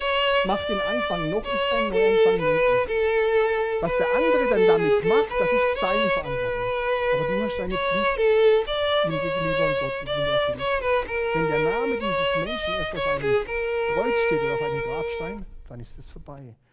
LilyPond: \new Staff \with { instrumentName = "violin" } { \time 4/4 \tempo 4 = 125 cis''4 d''2 cis''4 | a'4 b'4 a'2 | b'4. a'8 gis'8 a'8 b'4 | cis''4 b'2. |
cis''4 a'4 d''4 cis''4~ | cis''4 d''4 cis''8 b'8 ais'4~ | ais'4 cis''4 dis''4 cis''8 gis'8 | ais'1 | }